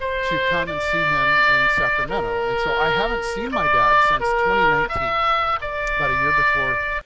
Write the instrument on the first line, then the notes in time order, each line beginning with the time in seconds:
oboe
0.00 C5
0.66 D5
2.08 A#4
3.51 D5
4.19 A#4
4.88 E5
5.61 D5